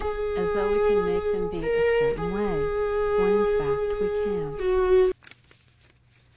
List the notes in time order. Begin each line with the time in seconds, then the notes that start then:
0.00 G#4
1.62 A#4
2.17 G#4
4.59 F#4